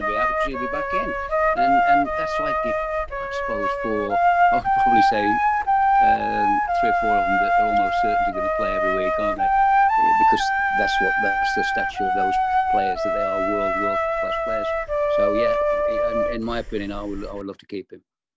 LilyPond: \new Staff \with { instrumentName = "flute" } { \time 4/4 \tempo 4 = 117 dis''4 cis''4. dis''8 f''4 | dis''2 cis''2 | f''4 g''4 gis''4 g''4 | gis''4 f''2.~ |
f''16 dis''2 g''4 a''8.~ | a''16 g''2. fis''8.~ | fis''4~ fis''16 e''2~ e''8.~ | e''4 d''2. | }